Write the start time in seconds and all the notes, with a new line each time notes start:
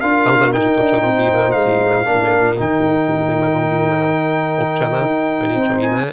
0.00 D4 F4 A#4 F5
0.52 D#4 G5
0.79 D4
1.03 C4 C5
1.33 A#3
1.51 G#3 F5
2.04 A#3 D4 A#4
2.56 D#3 D#4 G5
5.00 D#4
5.54 C4 C5
5.81 G#5